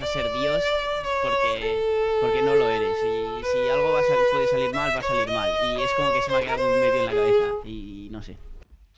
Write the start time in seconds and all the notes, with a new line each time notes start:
0.00 D5
1.03 C#5
1.61 A4
3.42 B4
4.72 E5
5.01 C#5
5.27 D#5
5.78 C#5
6.28 C5
6.47 A#4
6.56 C5
7.10 G#4